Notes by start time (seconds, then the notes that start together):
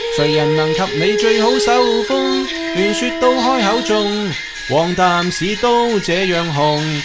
0.00 A#4
0.86 G#4
2.08 F#4
2.46 E4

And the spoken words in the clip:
谁人能及你最好手风？连说都开口中，黄淡是都这样红。